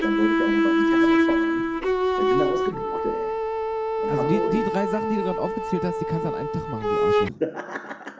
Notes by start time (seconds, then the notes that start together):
0.00 E4
1.83 F#4
2.72 A4
6.81 G#4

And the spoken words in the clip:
dann wollte ich auch nochmal in die Therme fahren. Ich bin da ausgebucht, ey. Und Also die, die drei Sachen, die du gerade aufgezählt hast, die kannst du an einem Tag machen, du Arschloch.